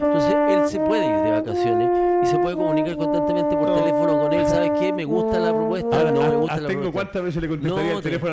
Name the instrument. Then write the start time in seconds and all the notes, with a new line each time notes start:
horn
0.00 D4
0.72 D#4
1.48 F4
2.52 D#4
2.89 D4
5.06 A3
5.77 A#3